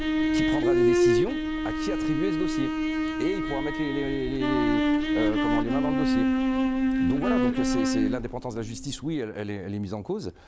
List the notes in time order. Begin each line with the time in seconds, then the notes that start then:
0.00 D#4
0.62 F4
1.28 D#4
4.40 D4
5.02 D#4
5.34 D4
5.66 C4
7.22 B3
7.54 C4